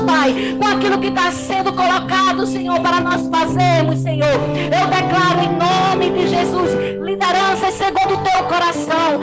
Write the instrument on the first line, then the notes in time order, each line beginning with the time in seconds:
tuba
0.00 C4
3.47 C3
4.30 D3
5.10 E3
5.51 F3
5.94 G3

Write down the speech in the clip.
Pai, com aquilo que está sendo colocado, Senhor, para nós fazermos, Senhor. Eu declaro em nome de Jesus liderança segundo o teu coração.